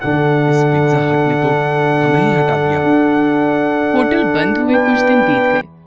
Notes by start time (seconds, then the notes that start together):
0.00 D3 D4 A4 F#5
2.83 D4
4.68 B3 B4 G5